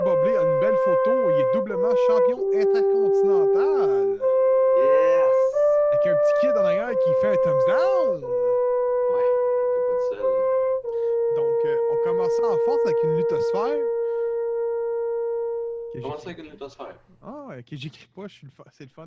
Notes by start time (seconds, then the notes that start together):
0.00 C5
1.69 B4
2.37 G4
4.19 C5
5.52 D5
6.86 C5
8.22 B4
10.19 C5
10.84 A#4